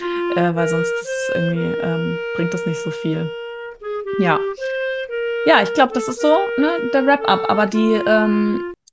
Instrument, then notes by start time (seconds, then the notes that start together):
clarinet
0.00 F4
0.54 A#4
1.04 C5
1.54 A#4
3.81 G#4
4.03 G4
4.57 C5
5.08 A#4
5.89 A4
6.16 A#4
7.17 A4
7.72 F4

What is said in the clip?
äh, weil sonst ist irgendwie, ähm, bringt das nicht so viel. Ja. Ja, ich glaube, das ist so ne, der Wrap-up. Aber die, ähm,